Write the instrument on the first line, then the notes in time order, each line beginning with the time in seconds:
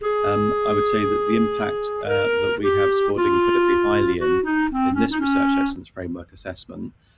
clarinet
0.01 G#4
2.06 A#4
2.61 G4
3.14 F4
4.17 F#4
4.43 D#4
4.71 C4
4.93 C#4
5.10 D#4
5.19 C#4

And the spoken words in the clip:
Um, I would say that the impact uh, that we have scored incredibly highly in in this research excellence framework assessment